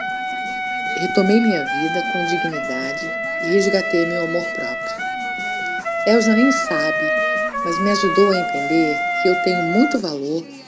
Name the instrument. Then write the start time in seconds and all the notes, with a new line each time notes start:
trumpet
0.00 F#5
1.67 G5
2.52 E5
4.98 F#5
5.84 E5
6.66 D#5
7.52 C#5
8.31 F5